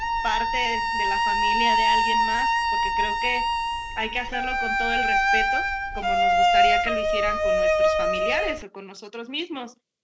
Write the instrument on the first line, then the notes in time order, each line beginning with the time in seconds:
violin
0.00 A#5
4.31 G5
6.02 F5
6.86 D#5